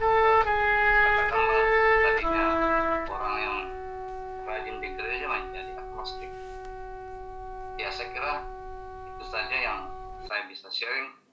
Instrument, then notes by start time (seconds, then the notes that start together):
oboe
0.00 A4
0.45 G#4
1.32 A4
2.21 E4
3.09 F#4